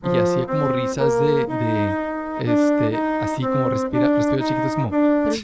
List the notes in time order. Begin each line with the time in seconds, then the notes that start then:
0.02 F3
0.46 C4
0.98 A#3
1.47 D#4
2.45 D4
2.91 D#4
3.41 C4
3.92 D4
4.38 D#4
4.90 D4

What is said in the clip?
y hacía como risas de, de, este, así como respira, respiros chiquitos como, Pero es